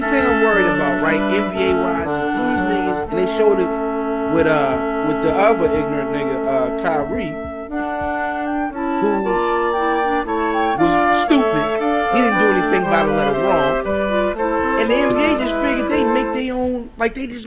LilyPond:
<<
  \new Staff \with { instrumentName = "flute" } { \time 4/4 \tempo 4 = 117 e''4 d''8 e''2~ e''8 | fis''2 e''2~ | e''1~ | e''2. fis''4~ |
fis''8 g''8 a''2 g''4 | a''8 g''8 f''4 e''4 f''4 | g''4. f''8 e''4 d''4 | c''4 d''4 e''8. d''16 c''4 | }
  \new Staff \with { instrumentName = "oboe" } { \time 4/4 a'2 b'4 a'4~ | a'1~ | a'1~ | a'1~ |
a'2 d''2 | cis''4 d''4 cis''4 d''4~ | d''4 c''8 b'8 c''4 b'4 | a'4 gis'8 a'8 b'4 a'4 | }
  \new Staff \with { instrumentName = "clarinet" } { \time 4/4 cis'4 d'2 cis'4 | d'2 cis'2~ | cis'1~ | cis'2. d'4~ |
d'4 e'4 f'4 e'8 d'8 | e'4 f'4 a'2 | d'4 g'2~ g'8 f'8 | e'4 f'4 e'2 | }
  \new Staff \with { instrumentName = "bassoon" } { \time 4/4 a4 fis4 g4 a4 | d8 e8 fis8 d8 a2~ | a1~ | a2. d'4~ |
d'4 cis'4 ais2 | a4 d'4 a4 d'8 c'8 | b8 a8 g4 c'4 g4 | a8 c'8 b8 a8 gis4 a4 | }
>>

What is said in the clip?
thing I'm worried about, right, NBA wise, is these niggas, and they showed it with uh with the other ignorant nigga, uh, Kyrie, who was stupid. He didn't do anything by the letter wrong. And the NBA just figured they make their own, like they just